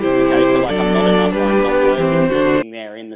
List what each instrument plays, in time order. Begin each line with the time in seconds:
0.00 cello C3, viola E4, violin G4 C5
0.67 cello F#3, viola D4, violin A4 D5
1.32 cello G3, violin G4 B4
1.63 cello B3
1.97 cello E3, viola C4, violin C5
2.28 cello D3, viola D4, violin F#4